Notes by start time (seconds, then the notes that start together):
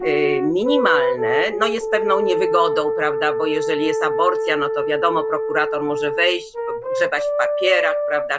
0.00 F#4
0.62 B4
1.17 A4
1.48 G#4
1.79 A4
6.54 A#4
6.82 C5
7.14 D5